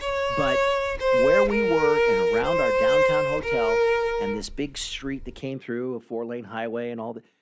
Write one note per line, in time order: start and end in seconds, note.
0.00 0.98 C#5
1.00 1.48 C5
1.50 2.43 A#4
2.43 3.41 C5
3.42 4.40 A#4